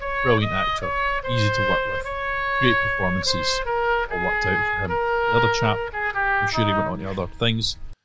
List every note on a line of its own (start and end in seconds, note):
0.00 0.41 C#5
0.41 0.81 D#5
0.81 1.22 C#5
1.23 2.04 C5
2.04 3.26 C#5
3.26 3.65 C5
3.65 4.06 A#4
4.09 4.88 G#4
4.88 5.90 A#4
5.93 6.13 G#4
6.13 6.52 G4
6.52 6.93 D#4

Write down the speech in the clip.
Brilliant actor, easy to work with, great performances, all worked out for him. The other chap, I'm sure he went on to other things,